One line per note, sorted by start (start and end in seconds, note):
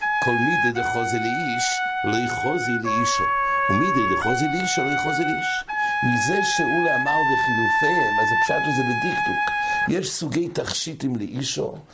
0.00 0.71 G#5
0.74 2.84 F#5
2.84 4.21 C#5
4.21 5.62 F#5
5.67 7.06 G#5
7.06 8.47 A5
8.47 9.88 G#5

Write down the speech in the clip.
כל מידי דחוזי לאיש, לא יחוזי לאישו. ומידי דחוזי לאישו, לא יחוזי לאיש. מזה שאולה אמר וחילופיהם, אז הפשט זה בדקדוק. יש סוגי תכשיטים לאישו,